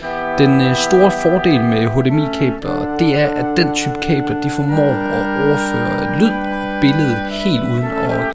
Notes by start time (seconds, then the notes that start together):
0.00 E3 B3 G4 E5
2.07 A3 C#4 A4
2.58 D3 D4 F#5
4.67 G3 A#4 G5
6.24 B4
7.29 E5
7.80 A3 C#4 A4
8.10 G4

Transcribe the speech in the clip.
Den øh, store fordel med HDMI-kabler, det er, at den type kabler, de formår at overføre lyd og billede helt uden at